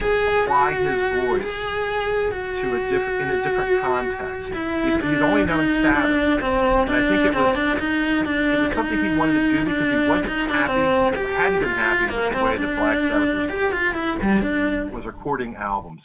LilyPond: \new Staff \with { instrumentName = "cello" } { \time 4/4 \tempo 4 = 129 gis'4 fis'2 gis'4~ | gis'4 fis'2.~ | fis'4.~ fis'16 e'4 d'4 dis'16~ | dis'8. d'4 c'4 d'4 c'16~ |
c'16 d'8 dis'4 d'4 dis'4~ dis'16~ | dis'8. d'4~ d'16 dis'8 d'8 c'4 | g'4 f'4 ais8 c'8 d'4~ | d'4 g'8 f'8 e'8 g8 d'4 | }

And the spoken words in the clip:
apply his voice to a different in a different context. He's he'd only known Sabbath, and I think it was it was something he wanted to do because he wasn't happy or hadn't been happy with the way that Black Sabbath was was recording albums.